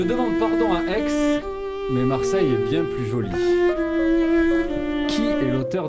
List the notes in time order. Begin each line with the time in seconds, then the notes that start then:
0.01 E4
0.96 D4
1.41 G4
3.32 F4
3.75 E4
4.68 D4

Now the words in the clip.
demande pardon à Aix, mais Marseille est bien plus jolie. Qui est l'auteur